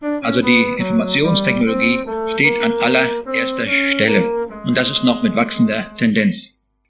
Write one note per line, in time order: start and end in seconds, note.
0.01 0.21 D4
0.21 0.41 C#4
0.42 0.78 B3
0.78 1.18 F#3
1.23 1.63 G3
1.65 2.05 C4
2.05 2.42 A3
2.42 3.23 A#3
3.25 3.65 C4
3.65 4.06 C#4
4.06 4.47 A#3
4.49 6.10 G#3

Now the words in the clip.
Also die Informationstechnologie steht an allererster Stelle. Und das ist noch mit wachsender Tendenz.